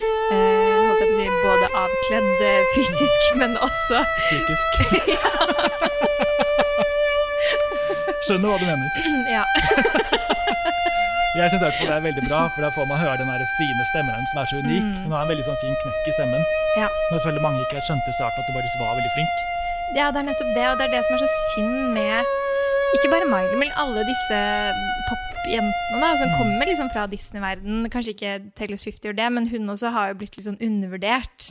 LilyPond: \new Staff \with { instrumentName = "violin" } { \time 4/4 \tempo 4 = 71 a'4. b'8 c''4. d''8 | e''2 d''2~ | d''2 g''2 | f''2 g''2~ |
g''2 dis''2~ | dis''4 f''2. | dis''2 cis''2 | fis''2 f''2 | }